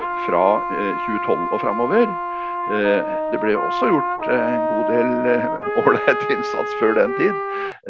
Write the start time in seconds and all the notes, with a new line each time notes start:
0.00 F4
2.82 D#4
3.53 F4
4.19 D#4
5.62 G#4
7.04 G4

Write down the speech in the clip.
fra 2012 og framover. Det ble også gjort en god del ålreit innsats før den tid.